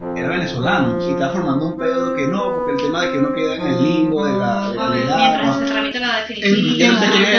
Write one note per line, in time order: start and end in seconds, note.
0.00 0.59 F2
0.59 1.77 F3
1.77 2.35 C4
2.35 2.95 B3
2.97 3.57 C4
3.57 4.15 F3
4.15 4.74 G3
4.76 5.34 C4
5.34 5.92 C#4